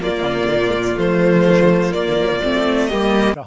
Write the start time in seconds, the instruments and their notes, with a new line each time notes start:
0.00 viola A#3, cello A#3, violin F4 D5
0.47 cello A#2
0.96 cello F3, viola A3, violin C5
1.91 viola A#3, cello A#3, violin D5
2.42 cello A3, viola C4
2.86 cello G3, viola A#3, violin G4 D#5